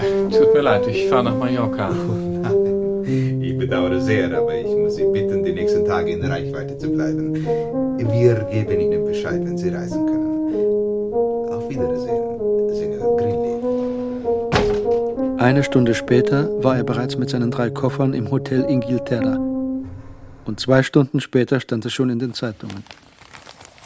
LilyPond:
\new Staff \with { instrumentName = "tuba" } { \time 4/4 \tempo 4 = 97 g8 a8 b8 g8 c'4 f4 | g4 c4 c'4 ais8 gis8 | g4 gis4 cis4 dis4 | ais8 c'8 cis'4 gis4 f4 |
dis'4 gis4 ais4 b8 ais8 | gis4 ais4 b4 ais8 gis8 | ais8 c'8 cis'4 gis4 cis4~ | cis2 cis'4 c'4 | }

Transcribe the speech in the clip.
Tut mir leid, ich fahre nach Mallorca. Oh nein, ich bedauere sehr, aber ich muss Sie bitten, die nächsten Tage in Reichweite zu bleiben. Wir geben Ihnen Bescheid, wenn Sie reisen können. Auf Wiedersehen, Senor Greenleaf. Eine Stunde später war er bereits mit seinen drei Koffern im Hotel Ingilterra. Und zwei Stunden später stand es schon in den Zeitungen.